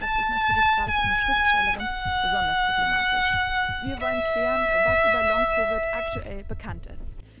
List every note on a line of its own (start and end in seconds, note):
0.00 0.87 A5
0.87 1.76 G#5
1.79 3.99 F#5
4.00 6.21 E5